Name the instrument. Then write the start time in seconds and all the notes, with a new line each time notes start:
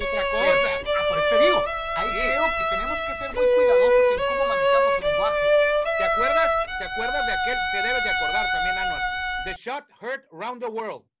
violin
0.00 C#5
0.85 D5
1.66 E5
3.35 B4
4.17 C#5
5.01 D5
5.84 E5
6.67 F#5